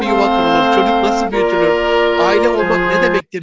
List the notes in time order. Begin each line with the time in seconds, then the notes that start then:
0.00 A3 C4 C5 F5
1.30 A#3 F4 A#4 D5
2.57 F3 G#4 C5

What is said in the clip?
bir yuva kurulur, çocuk nasıl büyütülür, aile olmak ne demektir